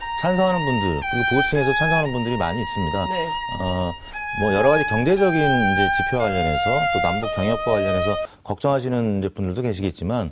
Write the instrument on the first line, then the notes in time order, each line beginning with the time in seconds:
violin
0.00 A#5
1.02 G5
1.54 G#5
2.05 A#5
4.13 G#5
5.16 G5
6.19 F5
7.22 D#5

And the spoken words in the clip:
찬성하는 분들 그리고 보수층에서 찬성하는 분들이 많이 있습니다. 네. 어, 뭐 여러 가지 경제적인 이제 지표와 관련해서 또 남북 경협과 관련해서 걱정하시는 이제 분들도 계시겠지만